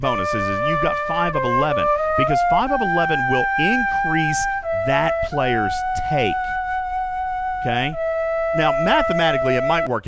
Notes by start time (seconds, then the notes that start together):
0.02 D5
1.33 C5
1.67 D5
1.96 D#5
2.27 F5
2.66 G5
4.62 E5
5.30 F#5
7.92 E5